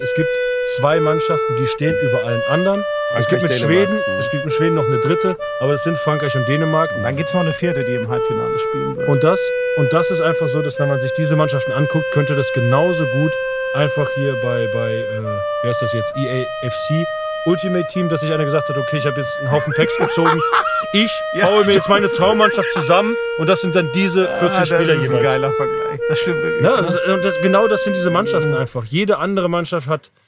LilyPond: \new Staff \with { instrumentName = "clarinet" } { \time 4/4 \tempo 4 = 67 b'4 a'4 b'8 cis''8 d''4 | cis''4 a'4 d''2 | cis''8 b'8 a'4 b'2 | c''1~ |
c''4 d''4 dis''2 | d''2 ais'4 dis''4~ | dis''8 ais'2~ ais'8 c''8 ais'8 | a'4 ais'4 c''4. ais'8 | }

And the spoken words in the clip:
Es gibt zwei Mannschaften, die stehen über allen anderen. es gibt mit Frankreich, Dänemark. Schweden, es gibt mit Schweden noch eine dritte, aber es sind Frankreich und Dänemark. Und dann gibt es noch eine vierte, die im Halbfinale spielen wird. Und das, und das ist einfach so, dass wenn man sich diese Mannschaften anguckt, könnte das genauso gut einfach hier bei, bei äh, wie heißt das jetzt, EAFC Ultimate Team, dass sich einer gesagt hat, okay, ich habe jetzt einen Haufen Packs gezogen. Ich baue mir jetzt meine Traummannschaft zusammen und das sind dann diese 14 ah, das Spieler ist ein jeweils. geiler Vergleich. Das stimmt wirklich. Ja, ne? das, das, genau das sind diese Mannschaften einfach. Jede andere Mannschaft hat,